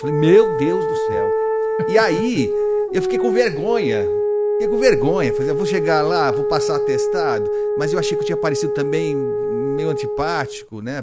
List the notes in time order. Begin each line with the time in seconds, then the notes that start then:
0.00 A4
2.34 G#4
2.87 F#4
3.48 G#4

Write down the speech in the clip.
Falei, meu Deus do céu. E aí, eu fiquei com vergonha. Fiquei com vergonha. Falei, vou chegar lá, vou passar atestado. Mas eu achei que eu tinha parecido também meio antipático, né?